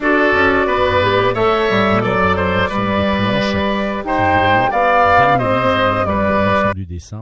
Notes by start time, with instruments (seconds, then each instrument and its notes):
0.00 bassoon D4, clarinet F#4, oboe A4, flute D5
0.33 bassoon C#4
0.66 bassoon B3, oboe B4
1.02 clarinet G4
1.34 bassoon A3, clarinet A4, oboe C#5, flute E5
1.69 bassoon G3
2.01 bassoon F#3, flute D5, oboe D5
2.36 oboe C5
2.69 bassoon G3, clarinet G4, oboe B4
4.04 bassoon D#4, oboe C5, flute G5
4.71 bassoon B3, oboe D5, flute F5
5.38 bassoon C4, oboe C5, flute D#5
6.05 bassoon G3, oboe B4, flute D5